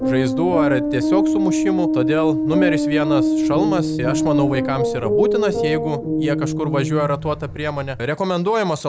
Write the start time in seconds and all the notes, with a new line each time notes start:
0.00 C4
0.51 D4
0.99 D#4
2.51 D4
3.01 D#4
3.51 D#3
4.03 D#4
4.26 D4
4.52 C4
4.76 A#3
5.03 G#3
5.53 A#3
6.02 D#3